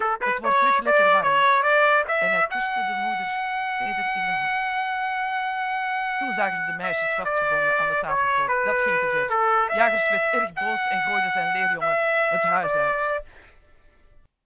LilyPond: \new Staff \with { instrumentName = "trumpet" } { \time 4/4 \tempo 4 = 145 a'8 b'8 cis''4 d''4 cis''4 | d''4 e''4 fis''2~ | fis''1~ | fis''1~ |
fis''8 e''4 d''2 cis''8~ | cis''8 b'2 a'4 e''8~ | e''4. fis''2~ fis''8~ | fis''8 e''2 d''4. | }